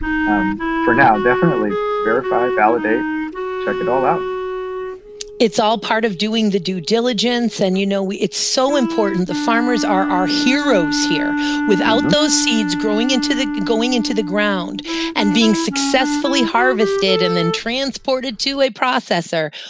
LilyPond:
\new Staff \with { instrumentName = "clarinet" } { \time 4/4 \tempo 4 = 109 dis'4 e'4 fis'4 gis'4 | fis'8. e'16 dis'4 fis'2~ | fis'4 gis'2.~ | gis'2.~ gis'8. e'16~ |
e'8. d'2.~ d'16~ | d'1~ | d'2. e'8 d'8 | e'8 cis'8 d'8 e'8 fis'8 g'8 a'4 | }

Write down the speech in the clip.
um, for now, definitely verify, validate, check it all out it's all part of doing the due diligence. And you know we, it's so important. The farmers are our heroes here. Without mm-hmm. those seeds growing into the going into the ground and being successfully harvested and then transported to a processor